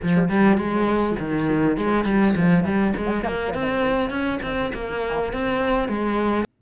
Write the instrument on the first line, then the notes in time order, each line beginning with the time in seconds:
cello
0.03 F3
0.29 G3
0.57 G#3
1.19 D#3
1.77 G#3
2.04 G3
2.36 F3
2.64 G3
2.96 G#3
3.24 A#3
3.54 C4
4.10 C#4
4.42 C4
4.74 A#3
5.32 C4
5.88 G#3